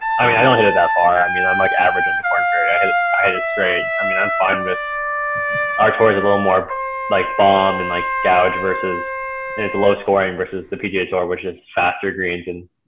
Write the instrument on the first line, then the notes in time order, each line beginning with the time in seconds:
trumpet
0.00 A5
1.14 G5
2.23 F5
3.33 E5
4.43 D5
6.69 C5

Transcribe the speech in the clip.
I mean, I don't hit it that far. I mean, I'm like average on the Korn Ferry. I hit it, I hit it straight. I mean, I'm fine with our tour is a little more like bomb and like gouge versus and it's low scoring versus the PGA Tour, which is faster greens and